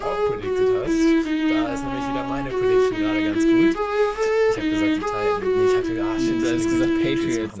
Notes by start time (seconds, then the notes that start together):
0.00 G#4
0.42 F#4
0.86 E4
1.24 D#4
1.65 C#4
2.50 F#4
2.91 D#4
3.33 E4
3.74 G#4
4.16 A4
4.57 D#4
5.01 G#4
5.42 F#4
5.81 E4